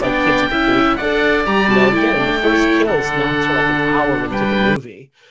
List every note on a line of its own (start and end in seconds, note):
0.00 0.48 B3
0.00 0.50 D4
0.00 0.49 D5
0.00 0.95 G5
0.50 0.99 C#4
0.50 0.99 E4
0.50 0.97 E5
0.95 1.46 D4
0.95 1.45 A4
0.95 2.40 D5
0.95 1.43 F#5
1.45 1.92 G3
1.45 1.68 G4
1.45 1.69 A#5
1.68 1.91 F#4
1.68 1.93 A5
1.91 2.88 A3
1.91 2.15 E4
1.91 2.86 G5
2.16 2.40 D4
2.42 2.87 E4
2.42 2.85 C#5
2.85 4.29 D3
2.85 4.76 D4
2.85 4.28 A4
2.85 4.29 F#5
4.29 4.76 G3
4.29 4.76 B4
4.29 4.76 G5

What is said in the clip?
like kids at the pool party. You know, again, and the first kill's not till like an hour into the movie,